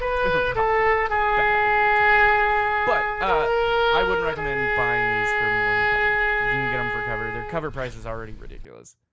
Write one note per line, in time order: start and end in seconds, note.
0.00 0.55 B4
0.55 1.10 A4
1.10 3.27 G#4
3.27 4.36 A#4
4.36 7.64 G#4